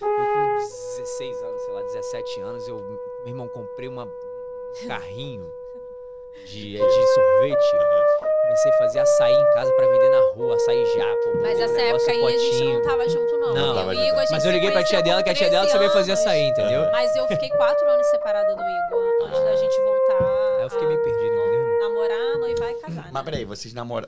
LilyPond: \new Staff \with { instrumentName = "horn" } { \time 4/4 \tempo 4 = 84 gis'4 b'2.~ | b'1~ | b'4. c''4 d''4 dis''8~ | dis''8 d''4 c''4 ais'4.~ |
ais'2.~ ais'8 dis''8~ | dis''4. d''4 dis''4.~ | dis''8 d''4 dis''8 f''8 ais'8 c''4~ | c''4 ais'2. | }